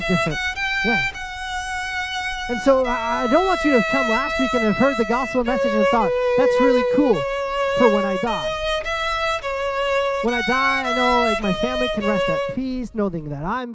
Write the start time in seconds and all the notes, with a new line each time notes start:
0.00 E5
0.31 F#5
0.55 G5
1.14 F#5
2.83 E5
5.45 C#5
5.98 B4
7.13 C#5
8.26 D#5
8.84 E5
9.41 C#5
10.27 F#5
10.84 E5
11.42 D#5
12.00 C#5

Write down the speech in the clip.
different way. And so I don't want you to have come last week and have heard the gospel message and thought, that's really cool for when I die. When I die, I know like my family can rest at peace, knowing that I'm